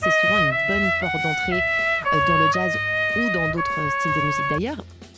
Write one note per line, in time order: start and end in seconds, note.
0.01 0.51 D#5
0.51 1.02 E5
1.02 1.51 F#5
1.51 2.02 E5
2.04 2.53 C#5
2.53 3.55 D#5
3.57 4.58 C#5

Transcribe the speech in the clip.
C'est souvent une bonne porte d'entrée euh, dans le jazz ou dans d'autres styles de musique d'ailleurs.